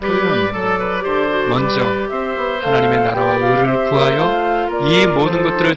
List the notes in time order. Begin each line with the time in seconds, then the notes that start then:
0.00 G3 G4 B4 D5
0.51 F#3 A4
0.79 B4
1.01 D3 G4 C5
1.29 F#4
1.54 G3 G4 B4
2.09 C4 C5 E5
2.36 B3
2.61 A3 A4 F5
3.12 B3 G4 D5 G5
3.40 F5
3.65 C4 C5 E5
3.93 A#3
4.16 A3 F4 F5
4.67 A#3 A#4 D5
5.21 F3 A4 C5
5.48 D#4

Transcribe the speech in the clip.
표현이었는데 먼저 하나님의 나라와 의를 구하여 이 모든 것들을